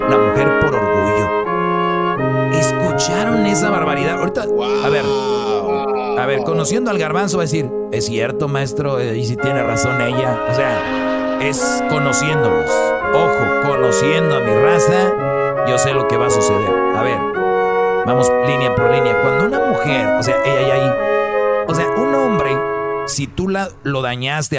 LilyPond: <<
  \new Staff \with { instrumentName = "trumpet" } { \time 4/4 \tempo 4 = 83 gis'8 ais'8 c''4 cis''4 dis''4 | f''2 dis''2~ | dis''1~ | dis''4 f''4 dis''2 |
f''4 fis''4 f''4 dis''4~ | dis''4 e''8 dis''8 cis''2 | fis''4 dis''4 f''4 fis''4 | e''8 dis''4. cis''2 | }
  \new Staff \with { instrumentName = "horn" } { \time 4/4 dis'4 gis'2.~ | gis'1~ | gis'1~ | gis'1~ |
gis'4 ais'8 c''8 cis''2 | c''4 cis''4 gis'4 fis'8 gis'8 | ais'4 b'2 cis''8 dis''8 | cis''4. c''8 gis'2 | }
  \new Staff \with { instrumentName = "trombone" } { \time 4/4 c'8 cis'8 dis'4 f'4 dis'4~ | dis'4 cis'4 c'2~ | c'1~ | c'4 cis'4 dis'2 |
cis'4. dis'8 f'8 cis'8 ais'4 | gis'4. fis'8 e'8 dis'8 cis'4 | fis'2 gis'4 fis'8 dis'8 | e'8 fis'8 gis'4 e'2 | }
  \new Staff \with { instrumentName = "tuba" } { \time 4/4 gis2 f4 c4 | cis8 dis8 f8 fis8 gis2~ | gis1~ | gis4 cis'2 c'4 |
b4 ais4 gis4 g4 | gis4 cis4 cis'8 b8 ais8 gis8 | fis4 b4 ais8 gis8 ais8 c'8 | cis'4 gis4 cis2 | }
>>